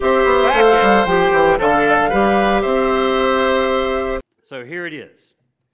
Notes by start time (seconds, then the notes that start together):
0.00 C4 G4 C5 E5
0.24 B3
0.53 A3 A4 F5
0.81 G3
1.05 F3 G4 G5
1.31 E3
1.58 D3 A4 F5
2.09 G3 G4 B4
2.61 C4 C5 E5